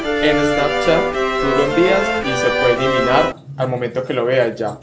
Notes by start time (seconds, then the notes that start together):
0.00 D4 A4 D5 F5
0.57 B3 G4
1.13 C4 C5 E5
1.41 B3
1.66 A3 A4 F5
2.21 B3 G4 D5 G5
2.76 C4 C5 E5
3.04 B4